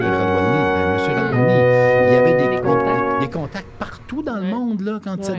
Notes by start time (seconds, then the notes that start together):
0.00 F#3 C#4 A#4 F#5
1.31 B2 B3 F#4 D#5
1.98 B3
2.63 A#3 C#4 C#5